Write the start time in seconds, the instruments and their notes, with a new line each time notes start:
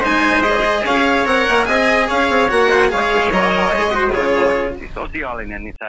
0.00 bassoon G#3, cello D#4, trumpet C5, violin G#5
0.42 cello G#4, violin D#5
0.83 bassoon C#4, trumpet C#5, violin F5
1.25 bassoon C4, cello A#4, violin F#5
1.49 bassoon A#3
1.65 bassoon C4, cello G#4, trumpet D#5, violin G#5
2.07 bassoon C#4, trumpet C#5, violin F5
2.29 bassoon C4
2.48 bassoon A#3, cello F#4, violin F#5
2.70 trumpet C5
2.88 bassoon G#3, cello G#4, trumpet C#5, violin F5
3.31 bassoon F#3, cello A#4, violin D#5
3.71 bassoon G#3, cello G#4
3.90 cello F#4, trumpet C5
4.12 bassoon C#3, cello F4, trumpet G#4, violin C#5